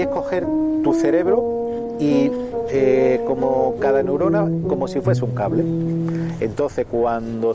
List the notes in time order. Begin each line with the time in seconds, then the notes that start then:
0.00 C#4
0.42 D#4
0.84 E4
1.25 A#3
2.09 B3
2.52 A#3
2.74 G#3
2.94 A#3
3.37 B3
3.56 A#3
3.78 G#3
4.01 F#3
4.20 E3
4.63 F#3
5.04 B2
5.48 E3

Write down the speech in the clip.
es coger tu cerebro y eh, como cada neurona, como si fuese un cable. Entonces, cuando